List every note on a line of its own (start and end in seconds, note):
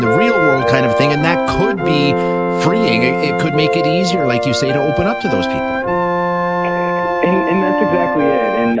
0.00 0.59 A3
0.00 1.17 F4
0.00 0.58 C5
0.00 0.58 F5
0.58 1.19 A#3
0.58 1.17 D5
0.58 1.75 G5
1.19 1.77 C4
1.19 1.77 E4
1.19 1.48 C5
1.50 1.76 G4
1.76 3.51 F3
1.76 3.52 C4
1.76 3.51 A4
1.76 4.67 F5
3.51 4.06 A3
3.51 5.25 F4
3.51 4.10 C5
4.06 5.22 A#3
4.06 5.24 D5
4.67 5.84 G5
5.24 5.84 C4
5.24 5.82 E4
5.24 7.57 C5
5.82 7.02 F3
5.82 8.74 F4
5.82 8.18 A5
7.02 7.31 F4
7.31 7.59 E4
7.59 7.88 D4
7.59 8.75 D5
7.88 8.17 C4
8.18 8.75 A#3
8.18 8.75 G5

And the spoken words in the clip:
the real world kind of thing. And that could be freeing. It, it could make it easier, like you say, to open up to those people. And, and that's exactly it. And